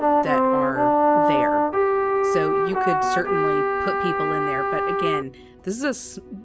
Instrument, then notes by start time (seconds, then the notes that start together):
trombone
0.00 D4
0.25 C4
0.74 D4
1.72 G4
2.74 F#4
3.25 G4